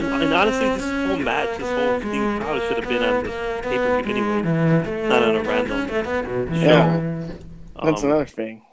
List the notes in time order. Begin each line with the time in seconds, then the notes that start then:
0.00 C#4
0.39 C4
0.79 C#4
1.22 A#3
1.60 B3
2.02 G#3
2.41 A#3
2.84 B3
3.25 A#3
3.63 B3
4.04 G#3
4.44 E3
4.85 A3
5.45 B3
5.68 C#4
5.88 A3
6.04 B3
6.26 B2
6.48 E3